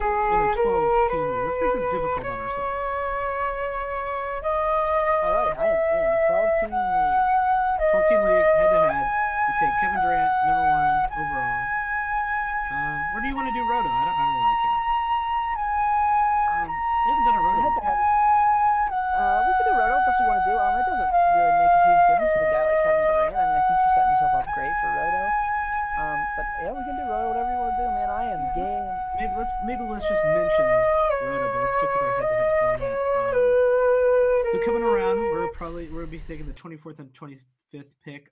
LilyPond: \new Staff \with { instrumentName = "flute" } { \time 4/4 \tempo 4 = 54 gis'8 ais'8 b'4 cis''2 | dis''4 e''4 fis''4 dis''4 | gis''4 fis''4 gis''2 | ais''2 gis''4 ais''4 |
gis''4 fis''2 f''4 | dis''4 fis''4 gis''2 | fis''2. dis''4 | cis''4 dis''8 cis''8 b'4 ais'4 | }